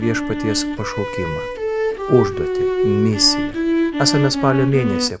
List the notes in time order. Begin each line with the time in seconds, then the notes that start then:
0.00 D4
0.77 B4
1.56 A4
1.97 G4
2.31 F#4
3.13 D4
3.53 E4
3.93 D4
4.31 C#4
4.72 B3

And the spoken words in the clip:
viešpaties pašaukimą, užduotį, misiją. Esame spalio mėnesį,